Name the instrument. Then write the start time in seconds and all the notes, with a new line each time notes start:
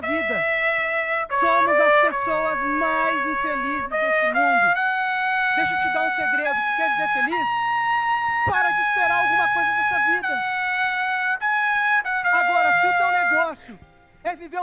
trumpet
0.02 E5
1.29 C#5
1.67 D5
2.11 C#5
3.90 D#5
4.33 F5
4.75 F#5
6.44 G#5
7.30 A#5
8.53 G#5
10.22 F#5
11.40 G#5
12.04 F#5
12.24 F5